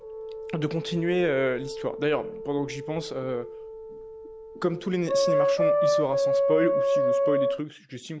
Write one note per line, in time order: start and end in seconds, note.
0.00 5.07 A4
5.07 5.57 C#5
5.57 6.08 D5
6.09 7.59 C#5